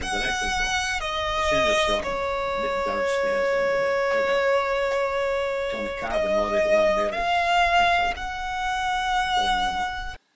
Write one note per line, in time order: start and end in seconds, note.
0.02 1.00 F#5
1.00 2.02 D#5
2.03 6.10 C#5
6.10 7.12 D#5
7.12 8.14 F5
8.16 10.16 F#5